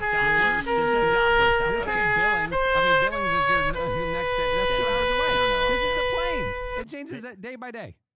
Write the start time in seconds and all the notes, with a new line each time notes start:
0.00 G#4
0.66 A#4
1.86 G#4
2.51 C5
3.10 C#5
3.74 B4